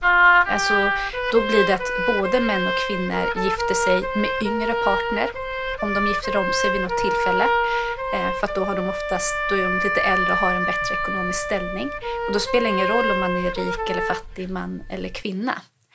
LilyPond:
\new Staff \with { instrumentName = "oboe" } { \time 4/4 \tempo 4 = 135 f'4 g'4. b'8 c''4 | b'4 c''2 ais'8 a'8 | ais'4 c''4 ais'2 | c''4 d''4 c''4. ais'8~ |
ais'2 c''4 d''4~ | d''1~ | d''2. ais'4 | c''2~ c''8 ais'8 a'4 | }